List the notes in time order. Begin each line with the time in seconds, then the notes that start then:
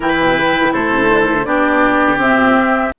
0.00 E3 E4 B4 G5
0.73 A3 A4 C5
1.44 B3 D4 G4 D5
2.17 C4 E5